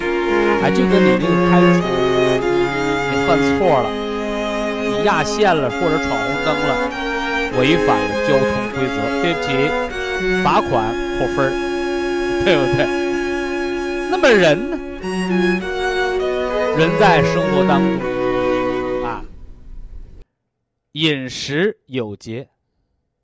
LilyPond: <<
  \new Staff \with { instrumentName = "violin" } { \time 4/4 \tempo 4 = 100 ais'4. c''8 cis''4 dis''4 | f''2 dis''2~ | dis''4. f''2 g''8~ | g''8 gis''2 f''4.~ |
f''8 fis''4 gis''2~ gis''8~ | gis''1~ | gis''4 ais''8 gis''8 fis''4 dis''4 | cis''2 b'2 | }
  \new Staff \with { instrumentName = "violin" } { \time 4/4 f'4 fis'4 gis'2~ | gis'1~ | gis'2.~ gis'8 ais'8~ | ais'8 gis'4 c''4 cis''4.~ |
cis''1~ | cis''1~ | cis''2.~ cis''8 b'8~ | b'4 ais'4 fis'2 | }
  \new Staff \with { instrumentName = "viola" } { \time 4/4 cis'4. dis'8 f'4 fis'4 | f'8 dis'8 cis'4 c'2~ | c'4. cis'2~ cis'8~ | cis'8 dis'4 gis'2~ gis'8~ |
gis'8 fis'4 f'2~ f'8~ | f'1~ | f'4 fis'8 f'8 fis'4. gis'16 a'16 | gis'4 fis'8 e'8 dis'2 | }
  \new Staff \with { instrumentName = "cello" } { \time 4/4 ais8 gis8 fis4 f4 c4 | cis2 gis2~ | gis4. cis'4 b4 ais8~ | ais8 c'4 gis4 cis'4 b8~ |
b8 ais8 fis8 cis'2~ cis'8~ | cis'1~ | cis'4 fis4 ais4 b4 | e4 fis4 b,2 | }
>>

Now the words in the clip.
哎，就跟你那个开车，你犯错了，你压线了或者闯红灯了，违反了交通规则，对不起，罚款扣分儿。对不对？哎，那么人呢？人在生活当中，啊，饮食有节，